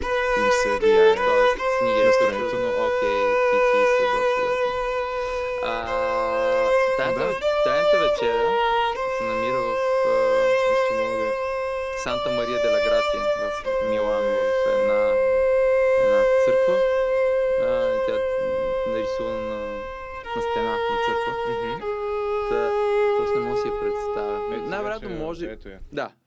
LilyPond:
\new Staff \with { instrumentName = "violin" } { \time 4/4 \tempo 4 = 77 b'4 a'8 b'8 c''4 b'4~ | b'2.~ b'8 c''8~ | c''4. d''4 ais'4 c''8~ | c''2.~ c''8 d''8~ |
d''4. c''2~ c''8~ | c''1~ | c''2 ais'2 | gis'1 | }